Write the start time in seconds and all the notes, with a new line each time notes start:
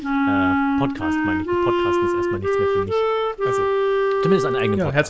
0.00 C#4
0.96 D#4
1.44 F4
2.40 G4
2.87 A4
3.38 G4